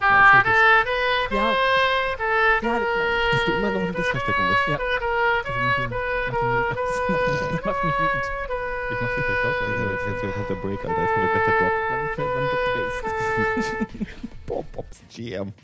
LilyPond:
\new Staff \with { instrumentName = "oboe" } { \time 4/4 \tempo 4 = 138 g'4 a'4 b'4 c''4~ | c''4 a'4 ais'2~ | ais'4 b'8 cis''4. b'8 ais'8~ | ais'8 cis''4 b'4 ais'4 b'8~ |
b'4. cis''2 b'8~ | b'1~ | b'4 a'2. | b'2 a'2 | }